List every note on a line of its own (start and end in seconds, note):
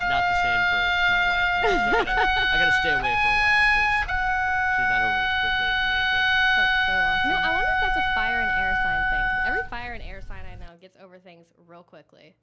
0.00 2.03 F5
2.06 3.03 F#5
3.03 4.04 G#5
4.07 9.67 F#5